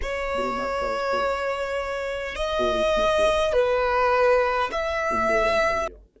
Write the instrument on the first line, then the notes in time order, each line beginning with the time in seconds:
violin
0.02 C#5
2.35 D#5
3.52 B4
4.72 E5